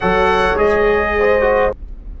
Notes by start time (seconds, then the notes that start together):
0.00 F#3 A4 C#5 F#5
0.54 G#3 G#4 D#5
1.18 C5
1.41 F#4